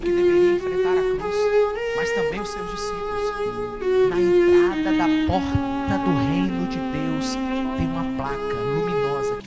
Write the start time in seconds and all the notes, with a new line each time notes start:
0.03 F4
0.60 F#4
1.20 G#4
1.75 A#4
2.35 G#4
3.81 F#4
4.12 F4
4.70 D#4
5.32 C#4
6.48 C4
8.25 G#4